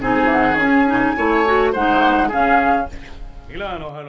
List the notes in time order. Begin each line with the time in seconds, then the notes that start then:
0.00 C4 D#4 G#4 G#5
0.31 F#5
0.55 C#4 G#5
0.86 D#4
1.16 A3 E4 C#5
1.45 F#4
1.72 G#3 D#4 C5 F#5
2.28 C#3 C#4 G#4 F5